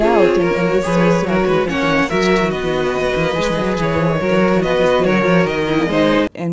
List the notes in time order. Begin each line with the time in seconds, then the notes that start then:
0.00 C#4 F4 G#4 C#5
0.19 C4
0.40 A#3 A#4
0.64 F#4
0.83 F3 G#4 B4
1.23 F#3 F#4 A#4
1.46 G#3 B4
1.66 A#3 C#4 C#5 F#5
2.08 F#3 F#4 A#4 E5
2.50 B3 B4 D#5
3.15 A#3
3.33 G#3 G#4
3.57 F#3
3.77 E3 C#5
4.19 F#3 F#4 A#4
4.62 B3 B4 D#5
5.04 F#3 A#4 C#5
5.24 F3
5.45 D#3 D#5
5.68 E4
5.87 G#3 D#4 C5